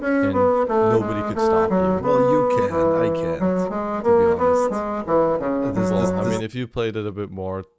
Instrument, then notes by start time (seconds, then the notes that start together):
bassoon
0.00 C#4
0.32 B3
0.68 A3
0.99 G#3
1.35 A3
1.69 F#3
2.01 B3
2.69 E3
3.39 F#3
3.69 G#3
4.03 A#3
4.37 B3
4.69 G#3
5.06 E3
5.39 C#3
5.75 F#3